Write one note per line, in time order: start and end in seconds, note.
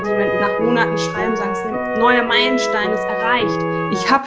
0.00 0.28 G#3
0.00 1.13 G#4
0.00 1.14 B4
0.00 0.60 D#5
0.31 0.58 F#3
0.58 1.13 E3
0.58 1.71 C#5
1.14 1.70 F#3
1.14 2.24 F#4
1.14 1.69 A#4
1.70 1.98 B3
1.70 3.91 B4
1.70 2.26 D#5
1.99 2.26 A#3
2.24 2.81 G#3
2.24 2.80 E4
2.24 2.82 E5
2.81 3.37 F#3
2.81 3.37 F#4
2.81 3.38 D#5
3.37 3.93 E3
3.37 3.92 G#4
3.37 4.19 C#5
3.91 4.19 F#3
3.91 4.05 F#4
3.91 4.18 A#4
4.05 4.19 E4